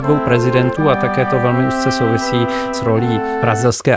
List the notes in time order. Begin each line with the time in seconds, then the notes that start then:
0.00 A3 C4 E4 C5
0.37 C4 F4
0.75 G3 B3 G4 D5
1.48 C4 E5
2.18 B3
2.94 A3 A4 F#5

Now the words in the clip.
dvou prezidentů a také to velmi úzce souvisí s rolí brazilské